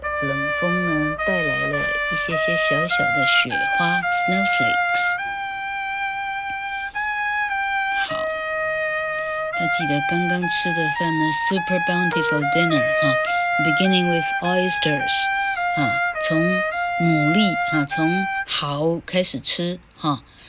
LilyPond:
\new Staff \with { instrumentName = "trumpet" } { \time 4/4 \tempo 4 = 104 d''2 dis''4 d''4 | dis''4 f''4 g''4 f''4~ | f''4 g''2. | gis''4 g''4 dis''2~ |
dis''8 f''8 g''4 gis''4 ais''4 | gis''4 ais'8 f''8 dis''4 f''4 | g''4 gis''4 g''4 f''4 | dis''4 f''2 g''4 | }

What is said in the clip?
冷风呢，带来了一些些小小的雪花 （snowflakes）。好。他记得刚刚吃的饭呢，super bountiful dinner 哈，beginning with oysters 啊，从牡蛎啊，从蚝开始吃哈，